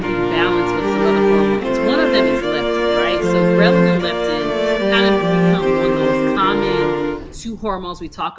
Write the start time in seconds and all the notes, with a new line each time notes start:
0.00 A#2 D4 F4 A#4
0.80 G3 G4
1.58 A3 C4 F4 C5
2.40 A#3 D5
3.18 F3 A3 C5
3.99 A#3 D5
4.41 A3
4.78 G3 G4
5.21 F3
5.60 D#3 C4 C5
6.39 D3 D4 F4 A#4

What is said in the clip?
be balanced with some other hormones. One of them is leptin, right? So, ghrelin and leptin kind of become one of those common two hormones we talk